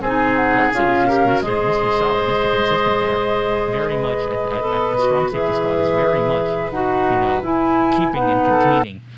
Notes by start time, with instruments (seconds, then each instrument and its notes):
0.00 bassoon C4, oboe G#4, flute G#5
0.06 clarinet D#4
0.36 flute F#5
0.72 bassoon C#4, clarinet F4, flute F5
1.07 clarinet G4, oboe A#4
1.25 clarinet F#4
1.40 bassoon G#3, clarinet G#4, oboe C5, flute D#5
3.89 oboe B4
4.60 bassoon B3, clarinet A4
4.98 clarinet F#4
5.31 bassoon E3, clarinet G#4, flute E5
6.70 bassoon D#4, clarinet F#4, flute F#5
7.42 bassoon E4, clarinet E4, flute G#5
8.12 bassoon B3, clarinet D#4, flute F#5
8.49 oboe A4